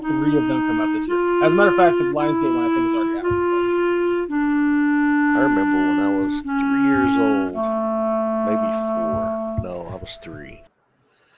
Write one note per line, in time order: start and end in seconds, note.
0.00 1.07 D#4
1.07 2.14 F4
2.16 3.20 E4
3.20 4.27 F4
4.28 6.42 D4
6.43 7.50 C#4
7.53 9.67 A3